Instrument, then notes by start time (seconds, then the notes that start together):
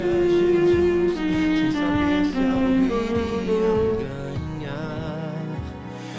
viola
0.00 F4
1.15 D#4
1.73 D4
2.33 C4
2.89 A#3
3.46 A3